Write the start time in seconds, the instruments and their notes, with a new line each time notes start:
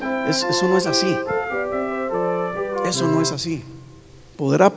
0.00 tuba C4, trombone E4, horn C5, trumpet G5
0.40 trombone F4, tuba F4, trumpet A5
0.84 tuba E4, trombone G4, trumpet G5
1.25 tuba A3, trombone A4, trumpet F5
1.49 tuba B3, trombone G4, horn D5
1.71 tuba C4, trumpet E5
1.89 horn C5
2.09 tuba F3, trombone A4, trumpet D5
2.54 tuba G3, trombone G4, horn B4
2.73 trombone F4
2.93 tuba C3, trombone E4, horn G4, trumpet C5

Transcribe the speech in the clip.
eso no es así. Eso no es así. Podrá